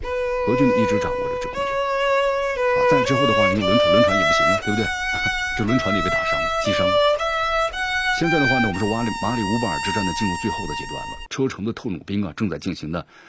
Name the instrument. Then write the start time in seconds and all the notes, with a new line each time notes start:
violin
0.03 B4
1.54 C#5
2.56 B4
3.04 C#5
3.61 D5
4.08 E5
4.62 F#5
5.68 E5
6.64 D5
7.19 E5
7.72 F#5
8.22 G5
8.73 A#5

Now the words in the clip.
俄军呢一直掌握着制空权。啊，再之后的话呢，用轮船，轮船也不行啊，对不对？这轮船也被打伤了，击伤了。现在的话呢，我们说瓦里马里乌波尔之战呢进入最后的阶段了，车臣的特种兵啊正在进行的